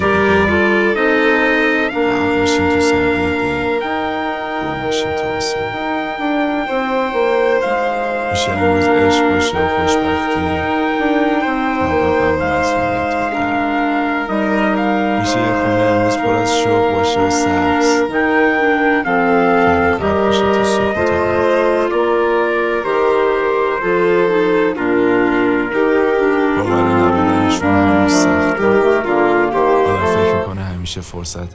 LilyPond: <<
  \new Staff \with { instrumentName = "trumpet" } { \time 4/4 \tempo 4 = 63 d''4 dis''4 f''2 | g''1 | f''2 g''2~ | g''4 f''2 dis''8 f''8~ |
f''2. g''4 | f''4 dis''2 d''4 | c''2 ais'2 | a'4 ais'2 c''4 | }
  \new Staff \with { instrumentName = "violin" } { \time 4/4 ais'8 a'4. ais'2~ | ais'2. c''4~ | c''4 ais'2. | c''2 ais'2 |
c''4 ais'2. | a'4 ais'4 c''4 ais'4~ | ais'4 a'4 f'4 g'4 | f'8 dis'8 d'4 g'8 f'8 g'8 a'8 | }
  \new Staff \with { instrumentName = "clarinet" } { \time 4/4 g'8 f'8 dis'4 d'2 | dis'1~ | dis'4 d'4 dis'2~ | dis'2 d'4 dis'4~ |
dis'2 d'4 dis'8 d'8 | c'4 g'4 f'2 | g'4 f'8 dis'8 d'4 dis'8 d'8 | c'4 ais8 a8 g16 a16 ais4 a8 | }
  \new Staff \with { instrumentName = "bassoon" } { \time 4/4 g4 c'4 ais2 | dis'4 dis4 dis'8 d'8 c'8 ais8 | gis4 ais4 dis4 dis'8 d'8 | c'8 ais8 gis2 g4 |
gis4 ais2 dis4 | f4 g4 a4 ais4 | dis4 f4 ais,4 dis4 | f4 g8 f8 dis8 d8 dis8 f8 | }
>>